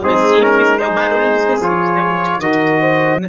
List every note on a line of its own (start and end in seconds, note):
0.00 1.60 G#3
0.00 0.40 C4
0.00 0.79 D#4
0.00 0.42 G#4
0.40 0.79 C#4
0.40 0.78 A#4
0.78 1.59 D#4
0.78 2.39 G#4
0.78 1.58 C5
1.60 2.38 F3
1.60 2.42 F4
1.60 2.40 C#5
2.38 3.18 D#3
2.38 3.19 F#4
2.38 2.80 A#4
2.38 3.19 D#5
2.80 3.19 C5